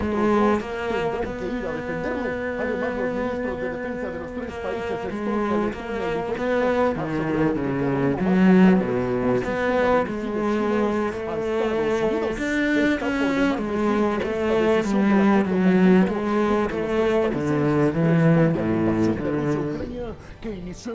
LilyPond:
\new Staff \with { instrumentName = "cello" } { \time 4/4 \tempo 4 = 97 gis4 ais4 b2~ | b2.~ b16 ais8.~ | ais16 gis4 ais4 b4 dis8.~ | dis16 cis4 fis4 b,4 b8.~ |
b16 gis4.~ gis16 a2 | d'4 cis'4 gis4 a4 | g4 fis4 gis4 a4 | d4 e4 a,4 d4 | }